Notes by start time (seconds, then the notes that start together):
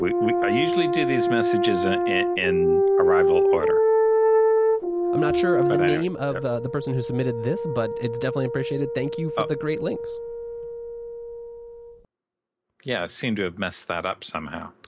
0.00 F4
2.42 G4
3.60 A4
4.82 F4
6.00 A#4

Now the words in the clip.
We, we, I usually do these messages in, in, in arrival order. I'm not sure of the But anyway, name of uh, the person who submitted this, but it's definitely appreciated. Thank you for Oh. the great links. Yeah, I seem to have messed that up somehow.